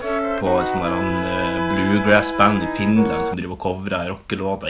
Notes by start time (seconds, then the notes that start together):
0.00 C#4 A4 C#5 E5
0.23 C5
0.41 D#4 F#4 B4 F#5
0.81 E4 G#5
2.58 D#4
2.94 A#3 C#5 F#5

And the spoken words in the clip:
på et sånt uh, bluegrass-band i Finland som driver og covrer rockelåter.